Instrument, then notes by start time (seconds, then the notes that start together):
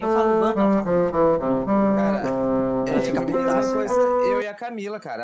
bassoon
0.01 A3
0.54 G3
0.84 F3
1.11 E3
1.39 C3
1.66 G3
2.20 C3
3.31 C4
3.87 B3